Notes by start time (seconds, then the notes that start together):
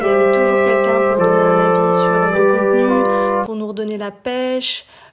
0.00 G3 G4 C5 E5
1.16 F3 A4 D5
2.30 G3 G4 B4
2.88 F4